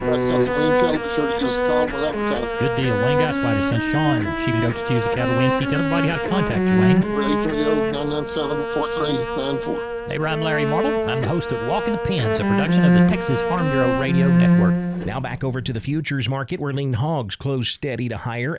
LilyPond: \new Staff \with { instrumentName = "cello" } { \time 4/4 \tempo 4 = 128 b,4 b4 ais4 b4 | ais8 gis8 ais4 b4 cis'4 | dis'4 e'4 ais4 c'4 | cis'4 ais8 gis8 fis4 gis4 |
a4 ais2.~ | ais2 a2 | ais2 a8 g8 f4 | ais4 c'4 f2 | }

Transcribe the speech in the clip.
If That's wean cattle. Be sure to give us a call. We'll advertise. Good deal. Wayne Goswite has sent Sean Sheep and Goats Tuesday Cattle Wednesday. Tell everybody how to contact you, Wayne. We're eight three zero nine nine seven four three nine four. Neighbor, I'm Larry Marble. I'm the host of Walking the Pens, a production of the Texas Farm Bureau Radio Network. Now back over to the futures market where lean hogs closed steady to higher.